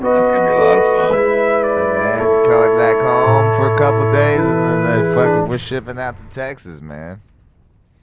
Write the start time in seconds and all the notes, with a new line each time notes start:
0.00 B3 F#4 B4 D#5
0.57 A3
1.10 G#3 E4 E5
1.63 D5
2.17 A3 A4 C#5
3.25 A2
4.35 E3 B4
4.93 G#4
5.22 D4